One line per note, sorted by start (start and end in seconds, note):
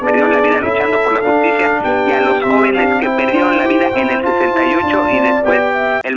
0.00 0.60 B3
0.00 0.60 D4
0.00 0.61 G#4
0.00 0.62 D5
0.61 1.22 C#4
0.61 1.22 E4
0.61 1.81 A4
0.61 1.21 E5
1.21 1.82 D4
1.21 2.42 D4
1.21 1.81 F5
1.81 2.44 B3
1.81 3.01 G4
1.81 2.41 G5
2.41 2.72 C4
2.41 3.31 C4
2.41 2.71 E5
2.73 3.03 D4
2.73 3.01 F5
3.01 3.33 E4
3.01 4.84 C5
3.01 4.21 G5
3.31 3.61 D4
3.31 3.64 F4
3.61 3.91 E4
3.61 3.93 G4
3.93 4.23 C4
3.93 4.22 E4
4.22 5.42 F4
4.22 4.52 F4
4.22 5.44 A5
4.52 4.82 E4
4.82 5.11 D4
4.82 5.74 D5
5.11 5.41 C4
5.44 6.01 B3
5.44 6.01 G4
5.44 6.01 G5
5.74 6.01 E5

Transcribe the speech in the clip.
perdieron la vida luchando por la justicia y a los jóvenes que perdieron la vida en el 68 y después el